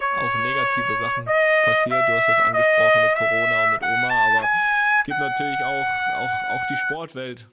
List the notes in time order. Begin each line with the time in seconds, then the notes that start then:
0.00 C#5
1.26 D#5
1.90 E5
2.53 D#5
3.15 E5
3.81 F#5
4.09 A5
4.41 G#5
5.09 F#5